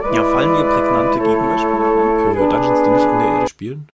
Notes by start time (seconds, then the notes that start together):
0.00 G#3 E4 B4 D5
1.17 A3 A4 C#5
2.33 B3 D4 G#4 B4